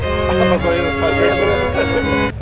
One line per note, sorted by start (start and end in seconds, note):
0.00 0.29 G#3
0.00 0.58 F#4
0.00 0.58 C5
0.00 0.59 D#5
0.29 0.58 F#3
0.58 1.46 C#4
0.58 1.73 G#4
0.58 2.02 C#5
0.58 1.73 F5
1.46 1.72 B3
1.72 2.01 A#3
1.72 2.30 C#4
1.72 2.30 F#5
2.01 2.30 G#3
2.01 2.30 B4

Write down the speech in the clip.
Aber so ist es halt ja, wirklich. so ist es halt wirklich.